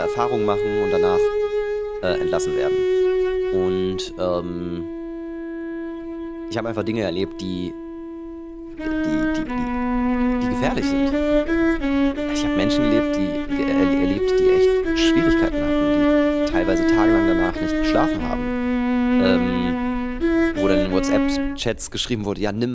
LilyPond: \new Staff \with { instrumentName = "viola" } { \time 4/4 \tempo 4 = 89 gis'2. fis'4~ | fis'2 e'2~ | e'1~ | e'4 dis'4 b2 |
cis'8 d'8 e'8 cis'8 d'2 | cis'4 fis'4 e'4 d'4~ | d'8 e'4. dis'4 b4~ | b2 e'8 d'8 cis'4 | }